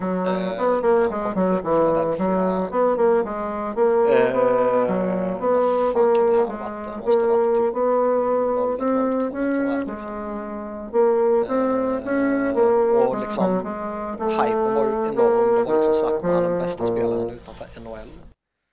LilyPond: \new Staff \with { instrumentName = "bassoon" } { \time 4/4 \tempo 4 = 111 fis4 b8 ais8 gis8 fis8 e4 | fis4 b8 ais8 gis4 ais4 | b4 fis4 b4 ais4 | gis4 ais4~ ais16 b4.~ b16~ |
b16 c'4 cis'4 gis4.~ gis16~ | gis16 ais4 c'4 cis'4 ais8.~ | ais16 gis8 fis8 gis4 a4.~ a16 | ais4 dis4 f4 ais,4 | }